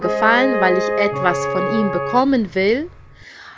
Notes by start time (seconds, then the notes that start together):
0.00 G#3 G#4 C5 D#5
1.11 C#3 C#5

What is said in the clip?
gefallen, weil ich etwas von ihm bekommen will,